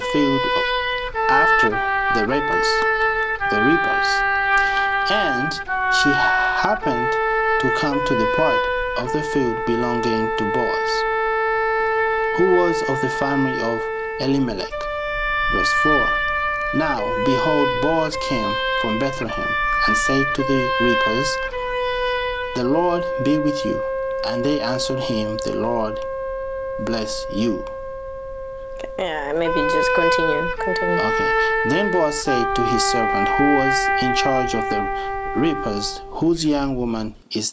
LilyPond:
\new Staff \with { instrumentName = "oboe" } { \time 4/4 \tempo 4 = 53 b'4 a'8 g'8 a'4 g'4~ | g'4 fis'4 a'4 b'4 | a'1~ | a'4 d''2 b'4 |
c''4 d''4 c''4 b'4 | c''1~ | c''2 b'4 a'4~ | a'8 g'2.~ g'8 | }